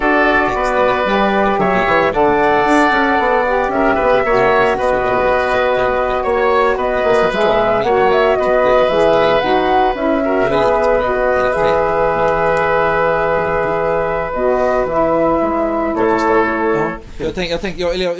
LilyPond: <<
  \new Staff \with { instrumentName = "flute" } { \time 4/4 \tempo 4 = 113 d''2. e''4 | fis''2. e''4~ | e''4 dis''2~ dis''8. cis''16~ | cis''8. dis''4 e''4 fis''8 e''8 dis''16~ |
dis''8. e''4 fis''4 e''4~ e''16~ | e''8. dis''4 e''2~ e''16~ | e''2. dis''4 | e''2 cis''2 | }
  \new Staff \with { instrumentName = "oboe" } { \time 4/4 a'4 b'2 cis''4 | d''2. ais'8 b'8 | cis''4 b'2~ b'8. cis''16~ | cis''8. b'2 cis''4 b'16~ |
b'2.~ b'16 ais'8 b'16~ | b'1~ | b'1~ | b'2 a'2 | }
  \new Staff \with { instrumentName = "saxophone" } { \time 4/4 fis'2 g'2 | a'2~ a'8 g'4. | fis'1~ | fis'4.~ fis'16 gis'4 fis'4~ fis'16~ |
fis'8. gis'4 fis'4 e'8 fis'8 gis'16~ | gis'8. fis'4 gis'2~ gis'16~ | gis'2. fis'4 | e'1 | }
  \new Staff \with { instrumentName = "bassoon" } { \time 4/4 d'4 b4 g4 fis8 e8 | d4 d'8 cis'8 b4 cis'8 b8 | ais4 b2~ b8. ais16~ | ais8. b8 ais8 gis4 ais4 b16~ |
b8. e4 dis'4 cis'4 b16~ | b4.~ b16 e2~ e16~ | e2. b,4 | e4 gis4 a2 | }
>>